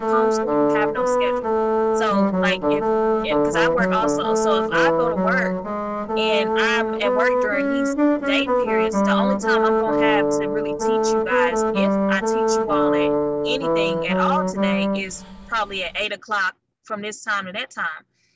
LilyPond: \new Staff \with { instrumentName = "bassoon" } { \time 4/4 \tempo 4 = 128 a4 d4 b4 a4~ | a8 g8 fis8 d8 a4 d8 e8 | fis8 d8 a4 e4 fis4 | gis4 a2 b4 |
cis'4 d'8 cis'8 b8 a8 g4 | a4 d2 a4 | b8 a8 g4 a4 d4~ | d4 e4 fis4 g4 | }